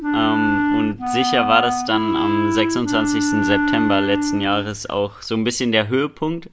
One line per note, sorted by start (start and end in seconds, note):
0.00 0.92 D4
0.98 1.88 B3
1.88 2.81 E4
2.82 4.67 D4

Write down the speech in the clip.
Ähm, und sicher war das dann am 26. September letzten Jahres auch so ein bisschen der Höhepunkt.